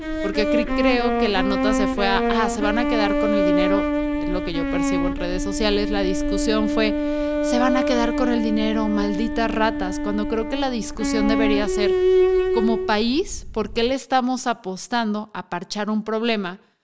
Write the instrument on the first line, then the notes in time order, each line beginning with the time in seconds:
viola
0.00 D#4
0.34 D4
0.67 C4
0.98 A#3
1.34 C4
1.96 A#3
2.60 D4
4.52 C#4
5.15 D4
10.99 C#4
11.63 F#4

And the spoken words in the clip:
Porque creo que la nota se fue a, ah, se van a quedar con el dinero, es lo que yo percibo en redes sociales, la discusión fue, se van a quedar con el dinero, malditas ratas, cuando creo que la discusión debería ser, como país, ¿por qué le estamos apostando a parchar un problema?